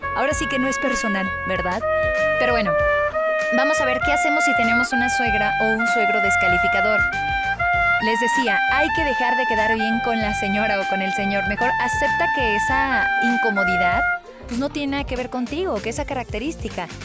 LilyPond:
\new Staff \with { instrumentName = "trumpet" } { \time 4/4 \tempo 4 = 135 cis''1 | dis''2 d''4 dis''4~ | dis''4 f''2 g''4~ | g''4 f''2. |
g''4 f''4 ais''4 g''4 | a''2 g''2~ | g''2 a''2~ | a''4 g''4. f''4. | }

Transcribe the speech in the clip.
Ahora sí que no es personal, ¿verdad? Pero bueno, vamos a ver qué hacemos si tenemos una suegra o un suegro descalificador. Les decía, hay que dejar de quedar bien con la señora o con el señor. Mejor acepta que esa incomodidad pues no tiene nada que ver contigo, que esa característica.